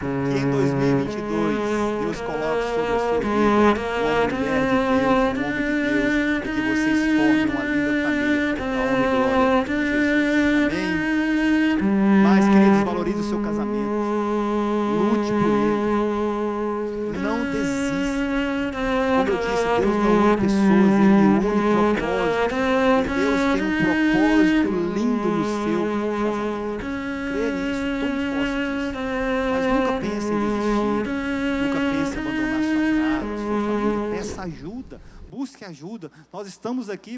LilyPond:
\new Staff \with { instrumentName = "cello" } { \time 4/4 \tempo 4 = 56 cis4 gis4 ais4 gis8 ais8 | c'4 d'4 dis'4 d'4 | c'4 d'4 dis'4 g4 | gis1 |
cis'4. c'8 ais8 gis8 g4 | gis8 ais8 c'8 cis'8 dis'4 gis4~ | gis4 cis'2 c'4 | gis4 cis'4 dis'4 gis4 | }